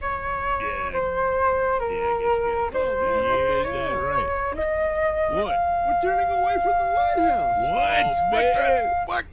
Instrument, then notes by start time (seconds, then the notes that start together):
flute
0.01 C#5
0.92 C5
1.79 A#4
2.73 C5
3.63 C#5
4.55 D#5
5.44 F5